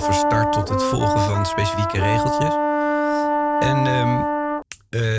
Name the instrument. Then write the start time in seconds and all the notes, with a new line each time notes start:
trombone
0.00 D4
0.67 C4
0.98 D4
1.32 E4
1.99 D4